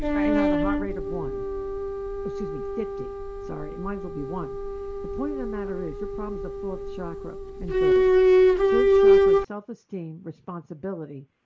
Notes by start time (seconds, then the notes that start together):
0.00 D4
0.86 G4
7.71 F#4
8.57 G4